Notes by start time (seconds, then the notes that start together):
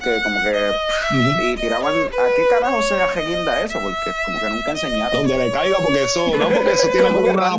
0.00 F#5
0.53 D#5
1.02 E5
1.57 D#5
1.82 C#5
2.12 B4
2.64 C#5
3.15 D#5
3.69 E5
4.74 D#5
5.26 C#5
6.31 B4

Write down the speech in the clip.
que como que y tiraban, ¿a qué carajo se ajeguinda eso? Porque como que nunca enseñaron. Donde le caiga, porque eso, no, porque eso tiene Como una